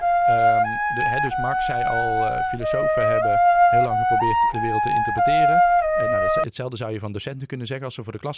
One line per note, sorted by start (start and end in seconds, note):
0.00 0.64 F5
0.64 1.28 G#5
1.28 2.57 F#5
2.60 3.21 D#5
3.21 3.86 F5
3.87 4.19 F#5
4.19 4.51 A#5
4.52 5.17 G#5
5.17 5.81 F5
5.81 6.44 D#5